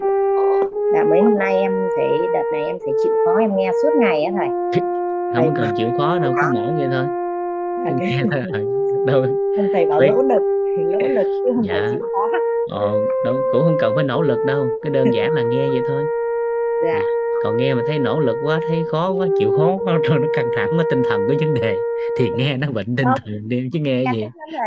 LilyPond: \new Staff \with { instrumentName = "horn" } { \time 4/4 \tempo 4 = 85 g'4 gis'4 ais'2 | a'4 ais'4 f'2~ | f'1 | g'1~ |
g'8 gis'8 ais'4 c''2 | a'4 ais'2.~ | ais'2. g'4 | ais'1 | }